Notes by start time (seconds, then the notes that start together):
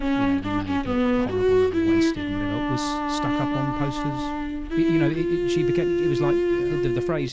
0.00 C#4
0.44 D4
0.66 C#4
0.85 B3
1.29 F#4
1.72 E4
2.15 D4
4.70 E4
5.14 F4